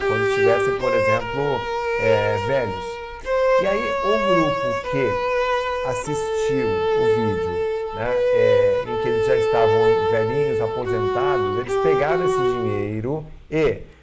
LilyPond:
\new Staff \with { instrumentName = "violin" } { \time 4/4 \tempo 4 = 149 g'2 c''4 ais'4~ | ais'1 | c''4 cis''2. | b'2. a'4~ |
a'1 | b'2 a'2~ | a'2. fis'4~ | fis'4 g'4 fis'2 | }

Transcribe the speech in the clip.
quando estivessem, por exemplo, é, velhos. E aí o grupo que assistiu o vídeo né, é, em que eles já estavam velhinhos, aposentados, eles pegaram esse dinheiro e,